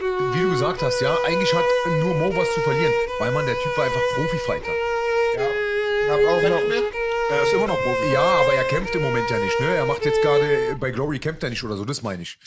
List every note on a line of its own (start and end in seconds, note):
0.00 0.77 F#4
0.77 2.30 B4
2.30 3.06 A#4
3.06 4.60 B4
4.63 5.37 A#4
5.37 6.91 G#4
6.92 7.66 A#4
7.66 8.81 C5
8.84 9.99 A#4
9.99 10.76 A4